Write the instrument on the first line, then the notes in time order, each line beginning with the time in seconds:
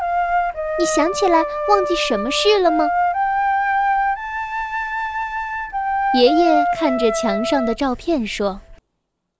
flute
0.00 F5
0.54 D#5
1.04 D5
2.64 F5
3.13 G5
4.15 A5
5.72 G5
6.24 F5
6.75 E5